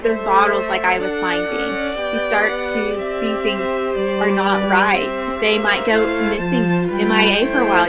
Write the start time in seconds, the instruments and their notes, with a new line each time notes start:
0.00 cello A3, viola A4, violin C5 E5
0.98 cello D4, violin D5 F#5
1.46 cello C#4
1.95 cello B3, viola G4, violin G5
2.43 violin F#5
2.95 cello C4, violin E5
3.43 violin C5
3.94 cello G3, violin D5
4.42 violin B4
4.91 cello C4, violin C5 E5
5.39 cello A#3
5.90 cello A3, viola E4, violin F5
6.36 cello F3, viola F4, violin A5
6.86 cello G3, violin B4 G5
7.37 cello A3, viola E4, violin C5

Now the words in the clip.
those bottles like I was finding, you start to see things are not right. They might go missing MIA for a while.